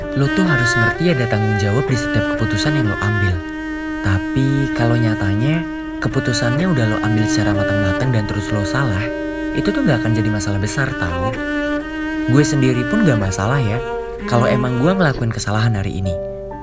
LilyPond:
\new Staff \with { instrumentName = "cello" } { \time 4/4 \tempo 4 = 127 d'8 dis'8 f'4 g'2 | d'4 dis'4 f'4 dis'4~ | dis'1~ | dis'4 d'4 dis'2 |
d'4 dis'2.~ | dis'2. d'8 c'8 | d'4 dis'2 d'4 | ais2 gis4 ais4 | }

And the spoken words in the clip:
Lo tuh harus ngerti ada tanggung jawab di setiap keputusan yang lo ambil. Tapi kalau nyatanya keputusannya udah lo ambil secara matang-matang dan terus lo salah, itu tuh gak akan jadi masalah besar tahu. Gue sendiri pun gak masalah ya, kalau emang gue ngelakuin kesalahan hari ini.